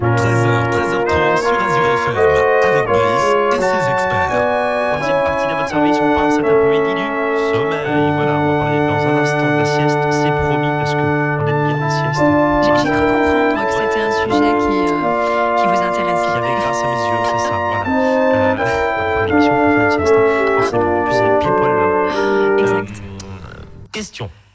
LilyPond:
<<
  \new Staff \with { instrumentName = "trumpet" } { \time 4/4 \tempo 4 = 84 ais'4. c''8 cis''4 dis''4 | cis''4 a''4 gis''2 | fis''4 e''2 fis''4~ | fis''1 |
a''2 g''4 a''4 | f''2. ais''4~ | ais''4 a''4 g''4 f''4 | e''4 d''4 c''4 ais'4 | }
  \new Staff \with { instrumentName = "horn" } { \time 4/4 f'2 ais'4 c''4 | cis''2 d''4 cis''4 | a'1~ | a'1~ |
a'4 d''4 ais'4 a'4~ | a'4 d''2.~ | d''4 c''4 ais'8 a'4.~ | a'8 g'8 f'8 g'8 a'4 g'4 | }
  \new Staff \with { instrumentName = "trombone" } { \time 4/4 cis'4. dis'8 f'4 fis'4 | f'4 fis'2 e'4 | d'4 cis'2 d'4~ | d'1~ |
d'8 e'8 f'4 e'2 | f'1~ | f'4 dis'4 e'4 d'4 | cis'4 d'2. | }
  \new Staff \with { instrumentName = "tuba" } { \time 4/4 ais,4 ais2 a4 | ais8 gis8 fis4 b4 cis'4 | d'4 a2 d4~ | d1~ |
d4 d'2 cis'4 | d'4 ais2.~ | ais4 c'4 cis'4 d'4 | a4 ais4 fis4 g4 | }
>>